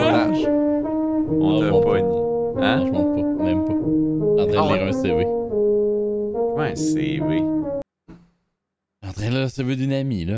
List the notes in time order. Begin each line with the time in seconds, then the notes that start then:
0.00 D#4
0.42 D4
0.83 D#4
1.27 D#3
1.70 A#3
2.55 C4
2.94 D4
3.38 D#4
3.82 D#3
4.19 G#3
4.66 C#4
4.87 C4
5.07 A#3
5.49 G#3
6.33 A#3
6.76 D#3
7.20 D#4
7.62 C#4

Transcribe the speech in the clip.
pas. Montage. On Ah, je t'a monte pas. pogné. Hein? Non, je monte pas, même pas. Je suis en train Ah de ouais? lire un CV. Comment un CV? Je suis en train de lire le CV d'une amie, là.